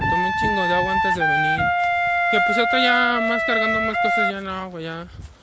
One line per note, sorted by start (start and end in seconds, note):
0.00 1.17 A5
1.19 1.58 G5
1.58 3.13 F5
3.13 3.91 E5
3.92 4.31 F5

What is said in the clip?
Tomé un chingo de agua antes de venir. Que pues ahorita ya más cargando más cosas ya no, güey, ya